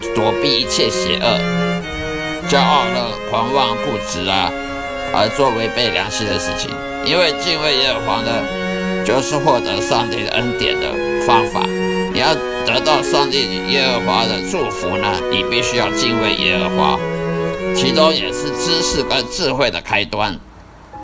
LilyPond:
<<
  \new Staff \with { instrumentName = "violin" } { \time 4/4 \tempo 4 = 99 cis''4 dis''4 f''4 fis''4 | f''4 dis''2 f''4~ | f''4 g''4 gis''4 f''4~ | f''4 fis''2 gis''4~ |
gis''4 fis''4 gis''4 ais''4 | gis''2 fis''2 | cis''4 dis''4 e''4 dis''4 | cis''2 b'2 | }
  \new Staff \with { instrumentName = "violin" } { \time 4/4 ais'4 c''4 d''4 dis''4 | cis''4 c''2 cis''4~ | cis''2 dis''4 cis''4~ | cis''1~ |
cis''2 b'4 ais'4 | dis''4 cis''8 gis'8 ais'2 | cis''4 b'4. ais'8 b'4~ | b'4 ais'4 fis'2 | }
  \new Staff \with { instrumentName = "viola" } { \time 4/4 f'4 fis'4 gis'4 ais'4 | gis'1~ | gis'4 ais'4 gis'2~ | gis'4 cis'4 ais'4 f'4~ |
f'4 fis'4 f'4 fis'4~ | fis'4 f'4 cis'2 | fis'2 e'4 fis'4 | gis'4 fis'8 e'8 d'2 | }
  \new Staff \with { instrumentName = "cello" } { \time 4/4 ais4 gis8 fis8 f4 dis4 | f8 fis8 gis2 cis'4 | c'4. ais8 c'4 cis'4~ | cis'8 b8 ais8 gis8 fis4 cis'4~ |
cis'4 ais4 gis4 fis4 | b4 cis'4 fis2 | ais4 b8 ais8 gis4 fis4 | e4 fis4 b,2 | }
>>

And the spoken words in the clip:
躲避一切邪恶、骄傲的狂妄、固执啊，而做违背良心的事情。因为敬畏耶和华呢，就是获得上帝的恩典的方法。你要。得到上帝耶和华的祝福呢，你必须要敬畏耶和华，其中也是知识跟智慧的开端。